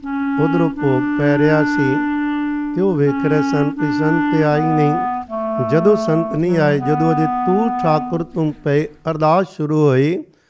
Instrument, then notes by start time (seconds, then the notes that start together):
clarinet
0.00 C#4
0.74 D4
3.02 C#4
3.74 D4
4.49 B3
5.27 A3
6.41 F#3
6.77 B3